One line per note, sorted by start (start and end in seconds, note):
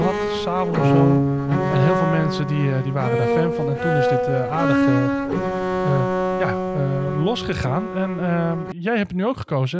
0.00 0.76 G#3
0.77 1.52 C#3
1.52 3.03 F#3
3.03 3.78 A#3
3.78 4.54 B3
4.54 5.30 C#4
5.33 8.72 F#3